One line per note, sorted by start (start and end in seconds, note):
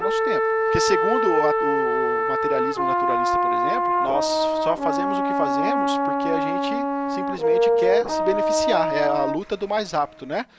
0.00 2.76 A4
2.76 4.08 F4
4.11 4.77 D#4
4.77 7.38 C#4
7.38 8.04 A#3
8.07 9.39 D#4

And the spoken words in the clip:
nosso tempo. Porque segundo o, o, materialismo naturalista, por exemplo, nós só fazemos o que fazemos porque a gente simplesmente quer se beneficiar. É a luta do mais apto, né?